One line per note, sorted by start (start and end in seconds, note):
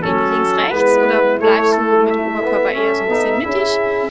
0.00 0.71 F#3
0.00 0.70 C#4
0.00 0.68 F#4
0.00 0.70 A4
0.70 1.39 G#3
0.70 1.39 B3
0.70 2.74 E4
0.70 1.38 B4
1.39 2.41 A3
1.39 3.08 A3
1.39 1.72 C#5
1.72 2.06 A4
2.09 4.09 E5
2.43 2.72 B3
2.72 3.07 C#4
2.72 3.42 A4
3.08 3.42 B3
3.08 3.43 D#4
3.43 4.09 C#4
3.43 4.09 E4
3.43 4.09 G#4